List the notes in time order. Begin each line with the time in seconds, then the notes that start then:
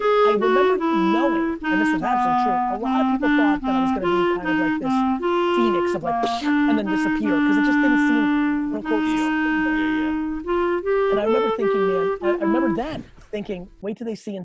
0.00 G#4
0.39 F#4
0.77 E4
1.61 D#4
1.99 B3
2.80 C4
3.19 D4
3.60 C4
4.00 F4
4.41 D#4
4.80 C4
5.19 F4
6.01 A#3
6.41 D4
6.82 D#4
7.21 D4
8.81 D#4
10.43 F4
10.82 G4
11.21 A4
11.58 G4
12.19 F4
12.38 E4